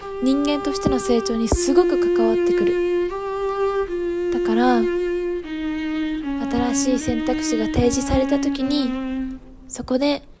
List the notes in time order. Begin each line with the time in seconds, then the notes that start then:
0.00 G4
1.54 F4
3.09 G4
3.87 F4
5.44 D#4
6.22 C#4
7.00 D#4
7.80 C#4
8.58 C4